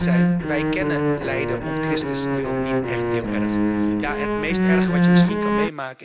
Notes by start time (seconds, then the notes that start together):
0.00 F3
0.42 D#3
0.80 D3
1.23 A#2
1.61 D#3
2.03 C#3
2.43 C3
2.83 A#2
3.23 G#2
4.06 G#3
4.49 F#3
4.87 F3
5.28 G#3